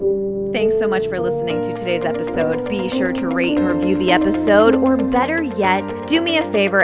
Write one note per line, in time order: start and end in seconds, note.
0.00 0.57 G3
0.57 1.15 A3
1.16 2.32 A#3
2.33 2.91 B3
2.91 3.47 C4
3.47 4.05 D4
4.06 4.64 D#4
4.64 5.21 C4